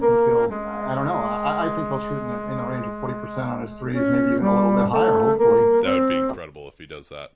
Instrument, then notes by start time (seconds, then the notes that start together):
bassoon
0.00 A#3
0.49 G#3
3.92 C#4
4.40 G3
4.91 A3
5.37 A#3
5.84 C4